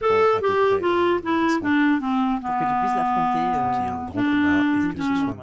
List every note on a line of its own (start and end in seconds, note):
0.01 0.41 A4
0.41 0.80 G4
0.80 1.20 F4
1.22 1.61 E4
1.61 2.00 D4
2.00 2.40 C4
2.41 4.12 B3
4.13 4.93 D4
4.95 5.32 C#4